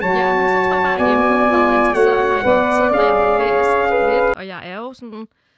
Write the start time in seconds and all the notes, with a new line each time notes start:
0.00 F#3 F#4 C#5 A5
0.97 B3 D5 G#5
1.47 F4
1.92 A3 F#4 C#5 F#5
2.42 B3 B4 D5
2.90 C#4 G#4 F5
3.37 C#5
3.89 B4